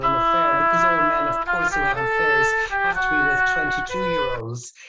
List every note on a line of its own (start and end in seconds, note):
0.02 1.46 E4
1.46 1.70 F4
1.71 1.95 G4
1.95 2.68 A4
2.70 2.94 G4
2.94 3.89 F#4
3.89 4.38 B4